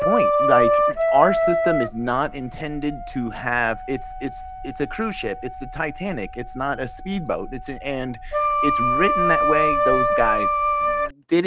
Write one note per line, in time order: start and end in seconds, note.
0.00 0.92 D5
0.95 1.86 E5
1.86 8.31 F#5
8.31 11.08 D5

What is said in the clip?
point like our system is not intended to have it's it's it's a cruise ship it's the titanic it's not a speedboat it's a, and it's written that way those guys did